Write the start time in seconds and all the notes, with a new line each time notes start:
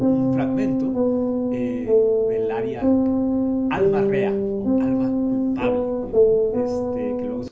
0.00 C4
0.93 B3
1.86 A3
2.81 C4
3.75 G3
4.64 C4
5.60 B3
6.12 A3
6.53 B3